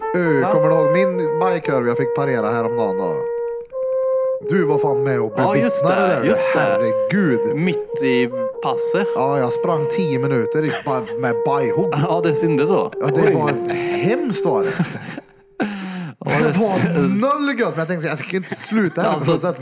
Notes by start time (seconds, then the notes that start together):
0.00 A4
0.25 A#4
0.46 C5
1.12 A#4
1.63 A4
1.84 A#4
3.71 C5
4.41 G#4
5.29 C#5
6.21 C5
7.14 A#4
7.61 G#4
7.88 A#4
8.30 C5
8.54 A#4
10.85 A4
11.06 A#4
11.99 A4
12.92 G4
13.38 F4
14.31 G4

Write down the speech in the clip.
Uh, Va? kommer du ihåg min bajkorv jag fick parera häromdagen då? Du var fan med och Ja, just bevittnade det, där. just det. Herregud. Mitt i passet. Ja, jag sprang tio minuter i, ba- med bajhugg. Ja, det syndes så. Ja, det var hemskt var det. Det var noll gött, men jag tänkte jag kan inte sluta här Alltså- alltså, sätta